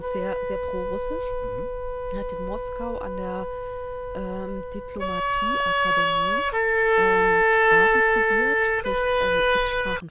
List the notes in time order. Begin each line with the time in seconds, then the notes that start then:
0.00 B4
4.99 C#5
6.52 A4
8.84 B4